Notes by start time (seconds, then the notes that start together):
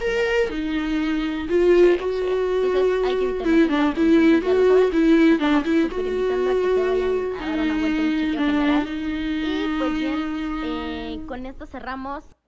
0.00 A#4
0.49 D#4
1.48 F4
1.99 F#4
3.44 E4
3.68 D4
3.96 E4
4.41 F#4
4.92 E4
5.39 D4
5.64 E4
5.90 F#4
7.40 D#4
8.37 D4
8.85 D#4